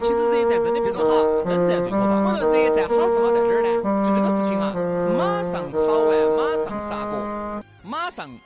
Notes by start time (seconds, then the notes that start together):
0.00 A#3
0.97 D#3
1.43 F3
1.90 G3
2.39 D#3
2.87 A#3
3.83 G3
4.72 F3
5.71 D#3
6.69 G#3